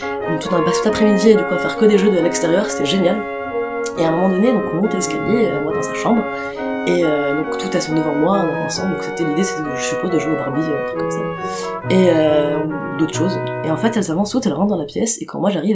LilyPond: <<
  \new Staff \with { instrumentName = "trumpet" } { \time 4/4 \tempo 4 = 137 f''8 dis''8 cis''4 dis''4 f''4 | fis''2 f''2~ | f''4 dis''2 f''4~ | f''4 dis''4 f''4 fis''4 |
f''4 fis''2 gis''4 | fis''2 dis''4 e''4 | dis''4 cis''2 b'4~ | b'4 ais'4 b'2 | }
  \new Staff \with { instrumentName = "horn" } { \time 4/4 gis'4 ais'4 gis'2 | ais'4 gis'2. | ais'2 gis'2~ | gis'1~ |
gis'4 fis'4 b'2 | ais'2 b'4 cis''4 | b'2 ais'4 fis'4 | gis'4 fis'2. | }
  \new Staff \with { instrumentName = "trombone" } { \time 4/4 cis'8 dis'8 f'4 dis'4 cis'4~ | cis'4 dis'4 cis'2~ | cis'2 c'4 cis'4~ | cis'4 c'4 cis'4 dis'4 |
cis'2 dis'4 e'8 dis'8 | cis'4 fis'2.~ | fis'4 gis'4 fis'8 e'8 dis'4 | e'8 dis'8 cis'4 dis'2 | }
  \new Staff \with { instrumentName = "tuba" } { \time 4/4 cis'8 c'8 ais4 c'4 cis'4 | ais4 c'4 cis'2 | ais4 fis4 gis8 fis8 f8 dis8 | cis4 gis4 cis'4 c'4 |
cis'4 ais4 b4 e4 | fis2 b4 ais4 | b4 e4 fis4 b,4 | e4 fis4 b,2 | }
>>